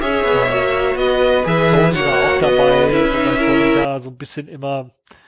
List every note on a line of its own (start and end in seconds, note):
0.00 0.24 C#4
0.00 0.48 G#4
0.00 0.97 C#5
0.00 0.96 E5
0.24 0.48 B3
0.48 0.95 A#3
0.48 1.43 F#4
0.95 1.44 B3
0.95 1.93 B4
0.95 1.45 D#5
1.43 1.94 E3
1.43 1.92 G#4
1.43 1.93 E5
1.93 2.40 A#3
1.93 2.90 F#4
1.93 2.41 C#5
1.93 2.41 F#5
2.40 2.89 B3
2.40 3.38 B4
2.40 2.89 D#5
2.91 3.85 C#4
2.91 3.12 E4
2.91 3.85 E5
3.12 3.36 D#4
3.38 3.85 E4
3.38 3.85 A#4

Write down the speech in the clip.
Ähm, Sony war auch dabei, wobei Sony da so ein bisschen immer